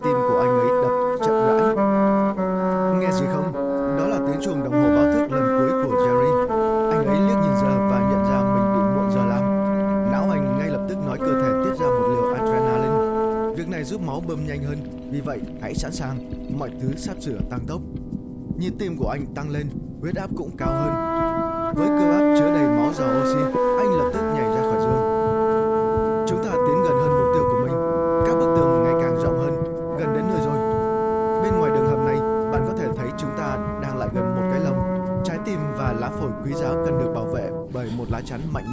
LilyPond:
\new Staff \with { instrumentName = "bassoon" } { \time 4/4 \tempo 4 = 51 b4 a8 g8 fis4 cis4 | d'8 c'8 b8 a8 g2~ | g4. c'8 b8 a4 b8~ | b1~ |
b4. e'4 d'4 c'8 | b8 a2 b4 e8~ | e4. a2~ a8 | gis4 fis4 gis4 e4 | }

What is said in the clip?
tim của anh ấy đập chậm rãi. Nghe gì không? Đó là tiếng chuông đồng hồ báo thức lần cuối của Jerry. Anh ấy liếc nhìn giờ và nhận ra mình bị muộn giờ làm. Não anh ngay lập tức nói cơ thể tiết ra một liều adrenaline. Việc này giúp máu bơm nhanh hơn, vì vậy hãy sẵn sàng, mọi thứ sắp sửa tăng tốc. Nhịp tim của anh tăng lên, huyết áp cũng cao hơn. Với cơ bắp chứa đầy máu giàu oxy, anh lập tức nhảy ra khỏi giường. Chúng ta tiến gần hơn mục tiêu của mình. Các bức tường ngày càng rộng hơn, gần đến nơi rồi. Bên ngoài đường hầm này, bạn có thể thấy chúng ta đang lại gần một cái lồng. Trái tim và lá phổi quý giá cần được bảo vệ bởi một lá chắn mạnh